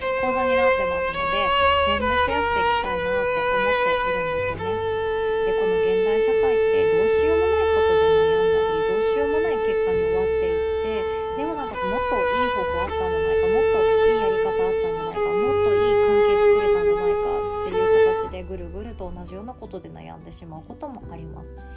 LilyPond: \new Staff \with { instrumentName = "violin" } { \time 4/4 \tempo 4 = 105 c''2 cis''4. b'8 | ais'4 b'2. | a'1~ | a'1~ |
a'1~ | a'8 b'2 a'4.~ | a'2~ a'8 gis'4.~ | gis'2. a'4 | }